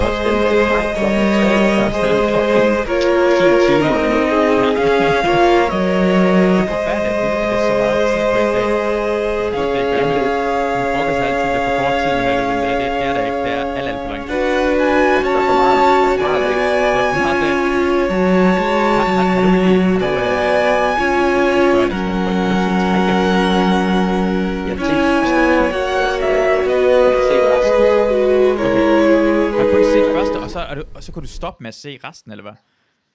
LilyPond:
<<
  \new Staff \with { instrumentName = "violin" } { \time 4/4 \tempo 4 = 63 dis''2. cis''4 | dis''4 f''4 dis''2~ | dis''2 f''2~ | f''2. fis''8 gis''8 |
a''4 gis''2 a''4~ | a''4 gis''2 fis''4~ | fis''2 gis''4 fis''8 e''8 | dis''2 cis''4 b'4 | }
  \new Staff \with { instrumentName = "violin" } { \time 4/4 c''4 cis''4 c''4 ais'4~ | ais'8 gis'4 cis''4. c''4~ | c''2 cis''2~ | cis''2. b'4 |
cis''4 d''4 cis''2~ | cis''4 d''4 cis''4 ais'4~ | ais'2 cis''2 | b'2 ais'8 gis'4. | }
  \new Staff \with { instrumentName = "viola" } { \time 4/4 gis'4 ais'4 gis'4 f'4 | dis'4 cis'8 f'8 ais'4 gis'4~ | gis'1~ | gis'2. fis'4~ |
fis'2 f'4 fis'4~ | fis'2 f'4 cis'4~ | cis'2 e'4 fis'4~ | fis'4 gis'8 fis'8 e'4 dis'4 | }
  \new Staff \with { instrumentName = "cello" } { \time 4/4 gis4 g4 gis4 ais4 | c'4 cis'8 ais8 fis4 gis4~ | gis2 cis'2~ | cis'2. d'4 |
cis'4 b4 cis'4 fis8 gis8 | fis4 b4 cis'4 fis4~ | fis2 cis'8 b8 ais4 | b8 ais8 gis2. | }
>>